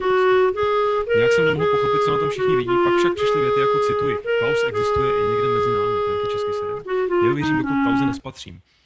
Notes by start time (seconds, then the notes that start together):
0.00 F#4
0.53 G#4
1.06 A#4
1.56 G#4
2.35 F#4
2.65 F4
3.15 G#4
4.24 A#4
4.71 G#4
6.85 F#4
7.08 F4
7.38 D#4
7.62 C#4